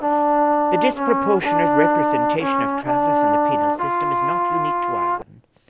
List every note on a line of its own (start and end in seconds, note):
0.00 0.94 D4
0.95 1.42 C#4
1.44 2.39 D4
2.39 2.84 C#4
2.84 3.78 D4
3.78 5.20 F4